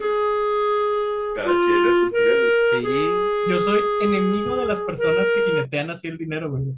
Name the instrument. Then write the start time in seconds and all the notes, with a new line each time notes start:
clarinet
0.00 G#4
1.45 F4
2.11 A#4
2.82 G#4
4.97 A#4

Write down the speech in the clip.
Cada quien a sus niveles. ¿no? Sí, Yo soy enemigo de las personas que jinetean así el dinero, güey.